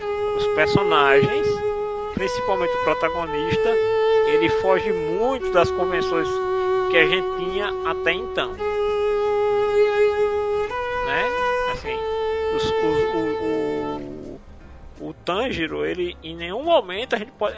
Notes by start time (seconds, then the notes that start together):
0.00 G#4
2.18 B4
3.25 A4
5.39 F#4
8.57 G#4
10.69 B4
11.84 A4